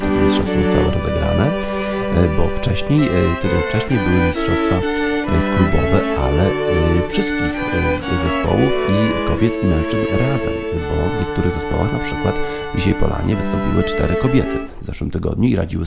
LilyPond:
<<
  \new Staff \with { instrumentName = "violin" } { \time 4/4 \tempo 4 = 131 g'4 d''2.~ | d''2~ d''8 e''4 fis''8~ | fis''8 g''4 e''4 fis''4 e''8~ | e''4. d''2 fis''8~ |
fis''8 g''4 fis''8 e''8 d''4.~ | d''8 cis''2. fis''8~ | fis''1~ | fis''4 e''2. | }
  \new Staff \with { instrumentName = "violin" } { \time 4/4 d'4 a'4 b'2~ | b'2~ b'8 c''4.~ | c''8 b'4 a'2 b'8~ | b'8 a'2.~ a'8~ |
a'8 b'4 cis''4 b'4.~ | b'8 a'2.~ a'8~ | a'1~ | a'4 b'4 a'4. g'8 | }
  \new Staff \with { instrumentName = "viola" } { \time 4/4 b4 d'4 g'2~ | g'2.~ g'8 a'8~ | a'8 d'4 e'4 d'4.~ | d'8 cis'4 fis'2 d'8~ |
d'4. cis'4 fis'4 e'8~ | e'2.~ e'8 d'8~ | d'1~ | d'2. cis'4 | }
  \new Staff \with { instrumentName = "cello" } { \time 4/4 g4 fis4 g2~ | g2~ g8 c'4 b8 | a8 b4 cis'4 d'4 g8~ | g8 a4 d2 d'8~ |
d'8 b4 ais4 b8 a8 gis8~ | gis8 a2. d8~ | d1~ | d4 g4 a2 | }
>>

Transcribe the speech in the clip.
takie mistrzostwa zostały rozegrane, e, bo wcześniej, e, tydzień wcześniej były mistrzostwa e, klubowe, ale wszystkich zespołów i kobiet i mężczyzn razem, bo w niektórych zespołach, na przykład w Lisiej Polanie wystąpiły cztery kobiety w zeszłym tygodniu i radziły